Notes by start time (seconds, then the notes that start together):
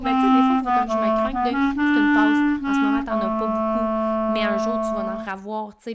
0.02 C4
0.64 B3
0.87 A3
1.31 B3
1.51 C#4
1.75 D4
2.60 C#4
3.07 A3